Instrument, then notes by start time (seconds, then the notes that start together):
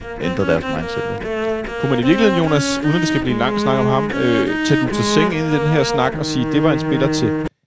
cello
0.01 A#3
0.22 C4
0.40 C#4
0.61 C4
0.79 A#3
1.23 A3
1.67 A#3
2.02 C4
2.45 C#4
2.83 D#4
3.28 G#3
4.12 C#4
4.47 D#4
4.90 G#3
5.31 A#3
6.13 D#3